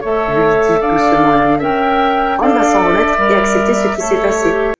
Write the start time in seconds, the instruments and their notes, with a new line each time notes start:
0.00 bassoon A3, clarinet A4, oboe C#5, flute E5
0.80 bassoon D4, oboe D5, flute F5
1.58 bassoon C#4, clarinet A#4, oboe E5, flute G5
2.39 bassoon D4, clarinet A4, oboe D5, flute F5
2.80 flute E5
3.17 bassoon G3, clarinet A#4
3.98 bassoon A3, clarinet A4, oboe C#5
4.40 clarinet G4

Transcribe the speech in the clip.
lui dit doucement Hermione. Ron va s'en remettre et accepter ce qui s'est passé,